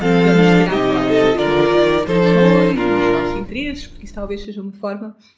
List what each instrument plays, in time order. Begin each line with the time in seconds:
0.00 cello F3, viola C4, violin A4 F5
0.37 viola D4
0.68 cello C3, viola D#4, violin G4 D#5
1.08 violin A4
1.34 cello D3, viola F4, violin A#4 D5
1.71 cello D#3
2.06 cello F3, viola D#4, violin A4 C5
2.22 viola D4
2.41 viola D#4
2.72 cello A#2, viola D4, violin F4 A#4